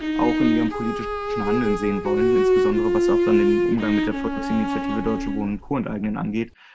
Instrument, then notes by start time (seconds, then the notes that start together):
viola
0.00 D#4
0.70 G#4
2.05 F#4
2.73 F4
3.79 D#4
4.10 C#4